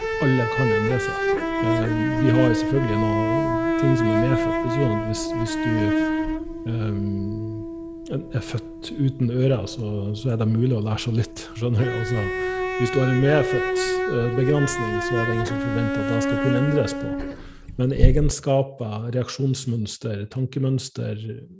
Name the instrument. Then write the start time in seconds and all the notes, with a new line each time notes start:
cello
0.00 A4
0.90 G4
1.38 E4
1.85 D#4
2.74 E4
5.46 D#4
6.37 E4
11.81 F#4
14.55 F4
15.48 C#4